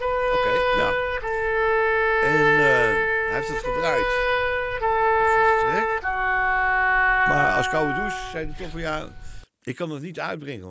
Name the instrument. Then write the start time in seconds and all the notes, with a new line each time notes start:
oboe
0.00 B4
1.22 A4
3.63 B4
4.81 A4
6.02 F#4